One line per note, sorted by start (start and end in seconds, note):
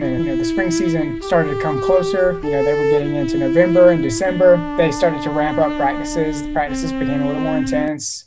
0.01 1.20 E4
1.20 2.42 G4
2.43 3.02 A4
3.02 4.23 E4
4.24 6.66 D4
6.66 7.87 C4